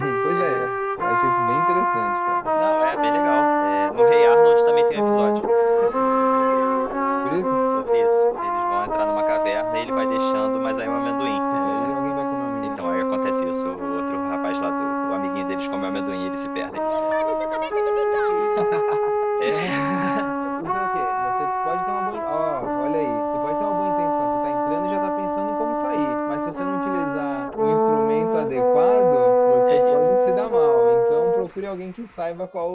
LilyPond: \new Staff \with { instrumentName = "trombone" } { \time 4/4 \tempo 4 = 61 g'4 f'4. dis'8 d'4 | ais4 gis8 ais8 c'4 cis'8 c'8 | ais8 f'8 dis'4 c'4 cis'4~ | cis'4 c'4 cis'2~ |
cis'4 dis'4 gis'2 | cis'4 fis'4. e'8 d'4~ | d'2. cis'4 | a4 b2 ais4 | }